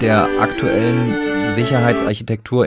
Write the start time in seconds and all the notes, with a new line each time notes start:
0.00 B3 D4 G4 G5
0.53 C#4 E4 A4
1.04 D4 F#5
1.58 A3 C#4 E5
1.86 G4